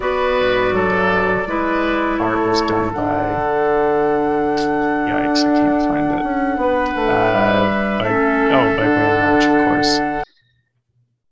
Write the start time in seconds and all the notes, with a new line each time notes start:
0.00 B3 F#4 B4 D5
0.72 F#3 A4
1.46 G#3 E4 B4
2.17 A3 A4 C#5
2.93 D3 D4 F#5
5.10 D4
6.23 C#4
6.56 B3 B4
6.95 A3
7.32 G3 E5
8.02 A3 C#4 A4
8.78 D3 D4 F#5